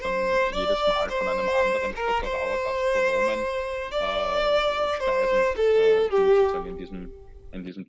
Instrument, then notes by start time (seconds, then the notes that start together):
violin
0.00 C5
0.52 D5
1.09 C5
1.95 A#4
2.24 C5
3.91 D5
4.99 C5
5.56 A4
6.10 G4